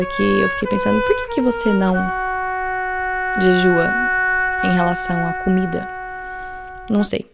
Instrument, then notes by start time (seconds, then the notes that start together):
oboe
0.00 C#5
0.64 B4
1.28 A#4
1.92 F#4